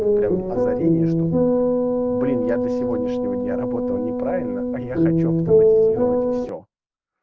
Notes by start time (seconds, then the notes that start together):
0.00 G#3
0.29 F#3
0.54 B3
0.79 E3
1.31 B3
4.94 E3
5.46 A3
5.96 B3